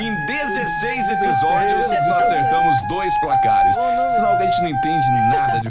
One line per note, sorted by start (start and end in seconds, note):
0.00 0.94 G#5
0.95 1.88 G5
1.88 2.33 F5
2.33 2.80 G5
2.80 3.27 G#5
3.29 3.75 G5
3.75 4.69 F5
4.70 5.62 G5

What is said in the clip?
em 16 episódios, só acertamos dois placares. Sinal que a gente não entende nada de